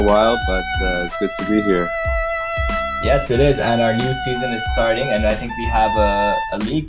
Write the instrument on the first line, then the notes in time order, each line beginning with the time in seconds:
violin
0.00 F#5
1.11 E5
3.30 F#5
5.48 A5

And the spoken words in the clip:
while, but uh, it's good to be here. Yes, it is. And our new season is starting, and I think we have a, a league